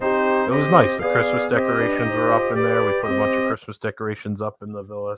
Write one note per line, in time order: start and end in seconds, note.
0.00 0.99 C4
0.00 0.50 D#4
0.00 0.49 G4
0.00 0.50 C5
0.49 1.01 G4
0.49 1.00 C5
0.49 0.99 D#5
0.99 1.51 B3
0.99 1.52 G#4
0.99 1.52 D5
0.99 1.50 F5
1.51 1.77 C4
1.51 3.53 G4
1.51 1.76 C5
1.51 2.54 D#5
1.76 2.04 D4
1.76 2.02 B4
2.04 2.28 D#4
2.04 2.56 C5
2.28 2.53 F4
2.53 3.04 G4
2.53 3.06 B4
2.53 3.03 D5
3.03 3.53 C4
3.03 3.53 C5
3.03 3.53 D#5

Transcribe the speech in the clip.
It was nice. The Christmas decorations were up in there. We put a bunch of Christmas decorations up in the villa.